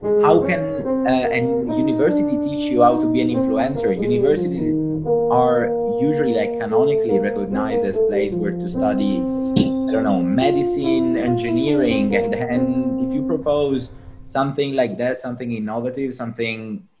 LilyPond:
\new Staff \with { instrumentName = "tuba" } { \time 4/4 \tempo 4 = 144 gis4 cis'4 c'4 ais4 | dis'4 d'2 dis'4 | c'4 ais8 gis8 g8 f8 dis4 | ais1 |
a4 ais4 c'8 ais8 a8 g8 | f4 c'2.~ | c'4 f'4 e'4 f'8 e'8 | d'8 c'8 ais4 c'2 | }